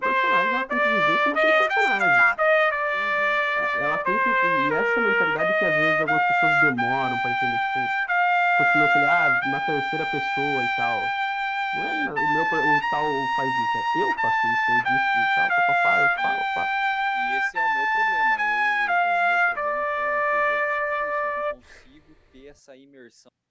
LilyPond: \new Staff \with { instrumentName = "trumpet" } { \time 4/4 \tempo 4 = 89 c''4 d''4 dis''8 g''8 f''8 dis''8 | d''2 c''4 ais'4 | dis''4 f''4 g''2 | f''2 g''2~ |
g''2 a''4 ais''4~ | ais''4 a''4 g''4 f''4 | g''2 a''4~ a''16 gis''8. | f''4 d''2. | }